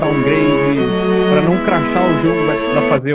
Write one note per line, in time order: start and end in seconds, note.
0.00 0.76 C#3
0.00 0.73 G#3
0.00 0.76 E4
0.00 0.74 C#5
0.73 1.50 F#3
0.73 1.48 A3
0.73 1.50 F#4
0.73 1.49 D#5
1.50 2.25 G#3
1.50 2.24 B3
1.50 2.98 E4
1.50 2.23 E5
2.23 2.62 A3
2.23 2.98 A3
2.23 2.98 C#5
2.65 2.98 B3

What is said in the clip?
downgrade, para não crashar o jogo vai precisar fazer